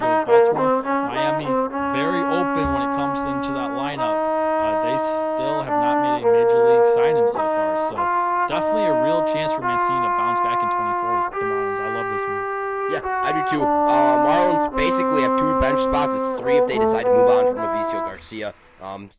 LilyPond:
\new Staff \with { instrumentName = "trombone" } { \time 4/4 \tempo 4 = 106 dis'8 ais8 c'8 cis'8 dis'8 c'8 cis'4~ | cis'2. dis'4~ | dis'2 d'4 ais4~ | ais4 dis'4 f'4 dis'4~ |
dis'4 f'2. | g'2. fis'4 | d'2 c'2~ | c'4 b8 a8 b4 e'4 | }